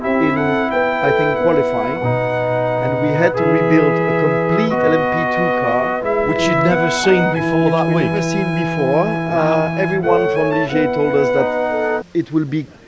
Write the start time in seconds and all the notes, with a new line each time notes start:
0.00 C4 E4 G4 E5
0.36 A4 F#5
0.71 B3 B4 G5
1.03 A3
1.35 B3 F#5
2.02 B2 D#4
3.34 E3 G#4 E5
4.69 B3 F#4 D#5
6.01 G#3 E4 E5
6.36 E3
6.68 B3 F#5
7.06 D#4
7.34 E3 E4 G#5
10.02 A3 C#5 F#5
10.35 G#5
10.51 A5
10.68 B3 B4 F#5
11.35 D#4
11.70 A4